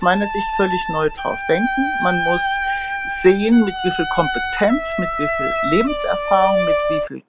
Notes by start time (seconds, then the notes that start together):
0.00 A5
1.17 G5
3.51 F#5
4.69 E5
5.86 D5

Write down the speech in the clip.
meiner Sicht völlig neu drauf denken. Man muss sehen, mit wie viel Kompetenz, mit wie viel Lebenserfahrung, mit wie viel